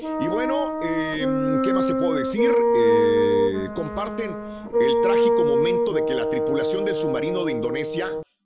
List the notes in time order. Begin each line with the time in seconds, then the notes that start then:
0.00 D#4
1.17 C4
2.35 A#3
3.51 G#3
4.72 A#3
5.89 D#3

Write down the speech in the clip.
Y bueno, eh, ¿qué más se puede decir? Eh, comparten el trágico momento de que la tripulación del submarino de Indonesia